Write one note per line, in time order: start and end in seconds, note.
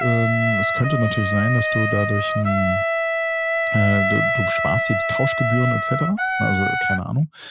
0.00 0.82 E5
0.83 2.44 D#5
2.44 6.14 E5
6.17 6.99 F#5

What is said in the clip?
Ähm, es könnte natürlich sein, dass du dadurch ein äh, Du, du, sparst die Tauschgebühren etc. Also keine Ahnung.